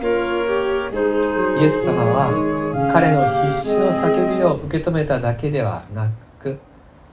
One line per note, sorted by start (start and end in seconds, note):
0.00 0.91 A#3
0.00 0.47 F4
0.00 0.91 A#4
0.00 0.92 C#5
0.47 0.91 G4
0.91 1.36 G#3
0.91 1.83 D#4
0.91 3.18 G#4
0.91 1.83 C5
1.36 1.81 F#3
1.82 2.27 F3
1.82 2.73 G#3
1.82 2.73 C#5
2.27 2.73 D#3
2.73 3.64 C#3
2.73 3.17 C#4
2.73 3.64 F5
3.17 3.62 A#3
3.17 3.63 G4
3.63 4.55 G#3
3.63 4.54 C4
3.63 4.54 G#4
3.63 4.56 D#5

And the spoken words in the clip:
イエス様は彼の必死の叫びを受け止めただけではなくく